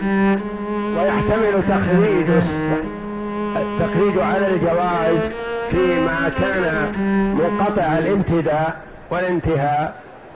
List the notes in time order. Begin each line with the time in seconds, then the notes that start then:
0.00 G3
0.38 G#3
1.63 G3
1.84 F3
2.06 D#3
2.26 F3
2.45 D#3
2.83 G#3
4.92 A3
5.31 A#3
5.72 C4
6.13 C#4
6.32 C4
6.55 A#3
6.72 G#3
6.95 G3
7.36 G#3
7.78 D#3